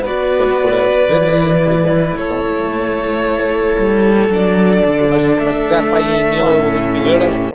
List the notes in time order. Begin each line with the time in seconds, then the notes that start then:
0.00 B3 F#4 B4 D5
1.08 E3 E4
2.15 A3 A4 C#5
3.77 G3
4.28 F#3 D4 D5
4.86 D3
5.38 A3 E5
6.44 A2 C#4
6.99 G4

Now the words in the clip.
quando for a receber é, por igual, atenção, não, não vamos estar aqui com, com brincadeiras. Mas, mas pegar para aí em mil claro. ou dois mil euros